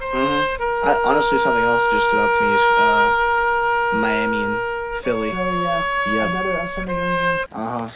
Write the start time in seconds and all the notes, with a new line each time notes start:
0.00 C5
0.59 A#4
5.03 C#5
6.87 C5